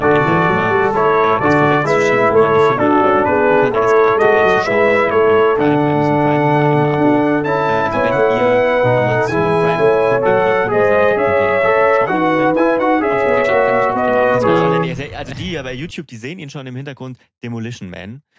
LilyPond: <<
  \new Staff \with { instrumentName = "trumpet" } { \time 4/4 \tempo 4 = 129 d''2 cis''4 d''4 | e''4 cis''4 a'4 b'4 | cis''4 dis''4 e''4 cis''4 | fis''1 |
a''4 gis''8 fis''2~ fis''8 | gis''2 fis''4 dis''4 | e''2 fis''4 gis''8 fis''8 | e''2 dis''4 cis''4 | }
  \new Staff \with { instrumentName = "horn" } { \time 4/4 a'1 | b'4 a'4 fis'4 gis'4 | a'2 b'4 a'4~ | a'1~ |
a'4 cis''4 b'4. a'8 | gis'4 cis''2 c''4 | cis''2 b'2 | cis''2 b'2 | }
  \new Staff \with { instrumentName = "trombone" } { \time 4/4 fis'2 e'4 fis'4 | e'2 d'2 | e'4 fis'4 e'2 | d'1 |
e'2. dis'4 | e'2 a'4 gis'4~ | gis'4 a'4 fis'4 e'8 fis'8 | gis'4 fis'2 gis'4 | }
  \new Staff \with { instrumentName = "tuba" } { \time 4/4 d8 e8 fis8 g8 a4 d4 | gis4 a4 d'8 cis'8 b4 | a4 gis8 fis8 gis4 a4 | d2. d'4 |
cis'4 b8 a8 b4 b,4 | e4 a4 fis4 gis4 | cis'2 dis'4 e'8 dis'8 | cis'8 b8 ais4 b4 e4 | }
>>